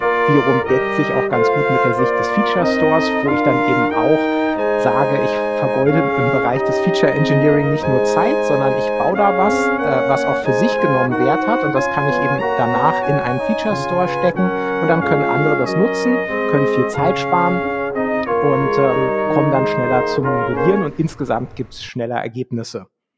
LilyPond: <<
  \new Staff \with { instrumentName = "trumpet" } { \time 4/4 \tempo 4 = 92 d''4 dis''4 f''4 d''4 | dis''4 f''4 g''4 gis''4~ | gis''4 f''4 dis''2 | gis''2 f''4 fis''4 |
gis''4 fis''4 gis''4 ais''4 | gis''2 fis''4 f''4 | dis''2 f''4. dis''8 | cis''2 c''4 ais'8 c''16 cis''16 | }
  \new Staff \with { instrumentName = "horn" } { \time 4/4 ais'2 c''4. ais'8~ | ais'8 a'8 ais'2 c''4~ | c''4 gis'4 g'4 gis'8 ais'8 | c''2 gis'4 cis''4 |
c''4 ais'8 c''8 cis''2~ | cis''4. b'8 ais'4 f'4 | ais'4 gis'2. | ais'2 gis'2 | }
  \new Staff \with { instrumentName = "trombone" } { \time 4/4 f'4 g'4 f'2 | dis'4 f'4 dis'2~ | dis'4 cis'4 dis'2~ | dis'2 cis'2 |
dis'8 f'8 fis'4 f'4 fis'4~ | fis'8 dis'8 f'4 cis'2~ | cis'4 c'4 cis'4. dis'8 | f'4 dis'2 f'8 cis'8 | }
  \new Staff \with { instrumentName = "tuba" } { \time 4/4 ais4 g4 a4 ais4 | c'4 d'4 dis'4 gis4~ | gis4 cis'2 c'8 ais8 | gis2 cis'8 c'8 ais4 |
gis4 dis'4 cis'8 b8 ais8 b8 | cis'4 cis4 fis4 gis4 | fis4 gis4 cis4 cis'8 c'8 | ais8 gis8 g8 dis8 gis8 ais8 cis'8 ais8 | }
>>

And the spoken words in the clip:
wiederum deckt sich auch ganz gut mit der Sicht des Feature Stores, wo ich dann eben auch sage, ich vergeude im Bereich des Feature Engineering nicht nur Zeit, sondern ich baue da was, äh, was auch für sich genommen Wert hat und das kann ich eben danach in einen Feature Store stecken und dann können andere das nutzen, können viel Zeit sparen und ähm, kommen dann schneller zum Modellieren und insgesamt gibt's schneller Ergebnisse.